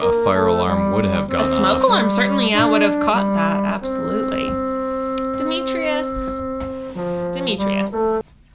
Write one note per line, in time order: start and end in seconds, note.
0.00 0.32 A#3
0.33 0.65 A3
0.66 1.27 G3
1.27 1.87 C4
1.87 2.50 G3
2.52 3.13 D4
3.13 3.76 G3
3.80 6.94 C4
6.94 7.57 F3
7.57 7.88 G3
7.91 8.21 A3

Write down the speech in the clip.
a fire alarm would have gone Mm-hmm. a smoke off. alarm certainly, yeah, would have caught that absolutely. Demetrius, Demetrius,